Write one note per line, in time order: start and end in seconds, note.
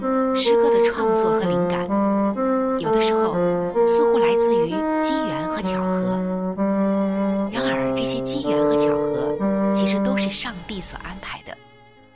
0.00 0.43 C4
0.43 0.90 A#3
0.96 1.41 A3
1.41 1.87 F3
1.87 2.34 G3
2.34 2.81 C4
2.83 3.29 A3
3.31 3.73 F3
3.73 4.67 A#3
4.69 5.62 D#4
5.62 6.55 F#3
6.55 7.49 G3
7.53 8.42 C3
8.42 9.35 D3
9.38 10.32 G3